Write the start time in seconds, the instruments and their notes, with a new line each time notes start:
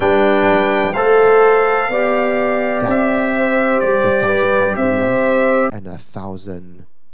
0.00 tuba G3, trombone D4, horn B4, trumpet G5
0.93 tuba A3, trombone A4, horn C5, trumpet F5
1.88 tuba B3, trombone G4, horn D5
2.85 tuba C4, trumpet E5
3.36 horn C5
3.80 tuba G3, trumpet D5
4.26 horn B4
4.76 tuba C4, horn C5, trumpet E5